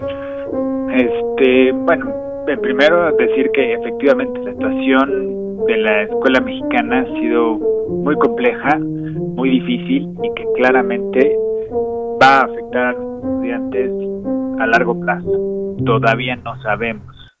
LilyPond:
\new Staff \with { instrumentName = "tuba" } { \time 4/4 \tempo 4 = 118 cis'4 c'4 ais4 c'4 | cis'4 gis4 a4 ais4 | b4 c'4 g4 a4 | ais8 c'8 d'8 ais8 dis'4 a8 f8 |
ais4 dis4 f2 | ais8 a8 g4 a4 ais4~ | ais4 b4 c'4 g4 | c'4 f4 g4 c4 | }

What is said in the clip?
Este, bueno, primero decir que efectivamente la situación de la escuela mexicana ha sido muy compleja muy difícil y que claramente va a afectar a nuestros estudiantes a largo plazo. Todavía no sabemos